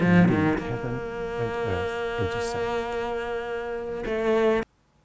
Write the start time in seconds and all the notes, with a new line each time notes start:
0.00 F3
0.28 D#3
0.57 A#3
4.05 A3